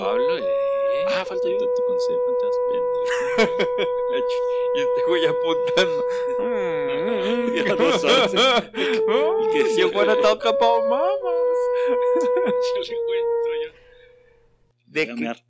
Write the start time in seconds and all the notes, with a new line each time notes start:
0.00 B4
0.38 C#5
1.22 B4
8.73 A4
9.95 B4
10.39 C#5
11.21 B4
12.88 A#4